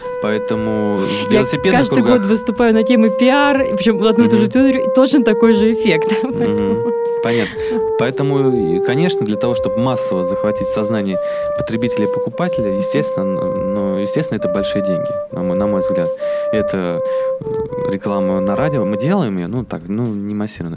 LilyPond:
\new Staff \with { instrumentName = "horn" } { \time 4/4 \tempo 4 = 100 b'1~ | b'8 c''2 ais'4 c''8~ | c''8 ais'4 a'4 ais'4.~ | ais'8 a'4 g'2 c''8~ |
c''2~ c''8 d''4 b'8~ | b'8 c''2.~ c''8 | d''4. c''4. d''4 | c''4 a'8 b'8 c''2 | }